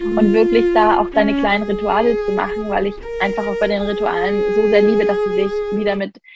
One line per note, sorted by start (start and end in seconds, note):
0.00 1.12 F4
1.12 1.48 C#4
1.48 2.98 G#4
3.02 3.77 A#4
3.77 5.99 G#4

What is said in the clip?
und wirklich da auch deine kleinen Rituale zu machen, weil ich einfach auch bei den Ritualen so sehr liebe, dass sie sich wieder mit